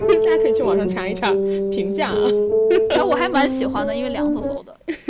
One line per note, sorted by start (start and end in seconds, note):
0.00 0.61 A3
0.62 0.83 G3
0.83 1.24 F#3
1.24 2.07 G3
2.10 2.49 G#3
2.49 2.91 A3
2.92 3.32 B3
3.32 3.74 C4
3.75 4.15 C#4
4.15 4.36 D4
4.41 4.58 C#4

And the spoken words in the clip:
大家可以去网上查一查评价啊。哎，我还蛮喜欢的，因为凉飕飕的。